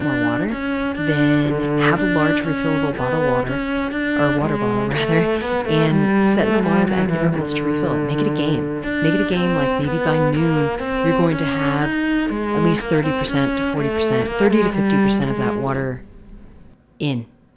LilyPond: \new Staff \with { instrumentName = "cello" } { \time 4/4 \tempo 4 = 122 d'4 cis'4 d'4 d4 | d'4 cis'4 b4 cis'4 | d'4 gis4 a4 b8 a8 | g4 a8 g8 fis8 e8 d4~ |
d2 d'4 c'4 | b4 ais4 c'4 cis'4 | dis'4 gis4 ais8 c'8 cis'4 | a4 ais8 gis8 g4 gis4 | }